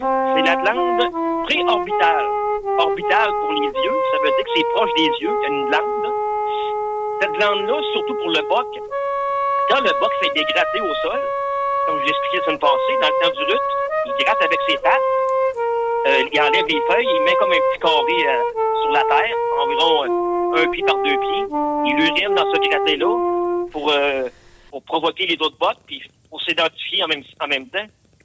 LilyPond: \new Staff \with { instrumentName = "saxophone" } { \time 4/4 \tempo 4 = 81 c'4 f'8 e'8 f'8 gis'4 g'8 | gis'4 c''4 ais'4 gis'4~ | gis'1 | cis''2 dis''4 cis''4~ |
cis''4 c''4 cis''8. dis''16 cis''4 | c''4 ais'4 a'8 ais'8 c''4 | ais'4 a'4 ais'4 f'4 | g'4 d'4 g'4 f'4 | }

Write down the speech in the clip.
c'est la glande préorbitale. Orbitale pour les yeux, ça veut dire que c'est proche des yeux, il y a une glande. Cette glande-là, surtout pour le boc, quand le boc fait des grattés au sol, comme je l'ai expliqué la semaine passée, dans le temps du rut, il gratte avec ses pattes, euh, il enlève les feuilles, il met comme un petit carré euh, sur la terre, environ euh, un pied par deux pieds. Il urine dans ce gratté-là pour, euh, pour provoquer les autres bottes, puis pour s'identifier en même, en même temps.